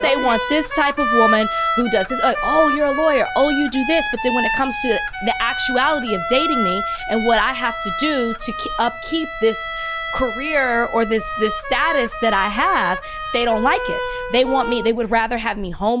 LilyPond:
\new Staff \with { instrumentName = "oboe" } { \time 4/4 \tempo 4 = 129 b'4. cis''8 d''4 e''4 | fis''8 e''8 d''4 cis''4 fis''4 | gis''4 a''4 gis''4 fis''4~ | fis''4 e''2 fis''4 |
e''2 dis''4 e''4~ | e''1 | dis''4 cis''4 dis''4 cis''4 | dis''4 b'2 ais'4 | }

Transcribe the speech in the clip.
Go they ahead. want this type of woman who does this. Like, oh, you're a lawyer. Oh, you do this. But then when it comes to the actuality of dating me and what I have to do to ke- upkeep this career or this this status that I have, they don't like it. They want me. They would rather have me home